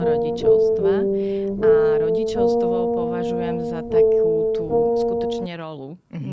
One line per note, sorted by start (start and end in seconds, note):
0.00 0.39 A#3
0.41 0.79 A3
0.79 1.57 G3
1.60 2.34 A3
2.34 3.90 A#3
3.90 4.68 A3
4.69 5.46 A#3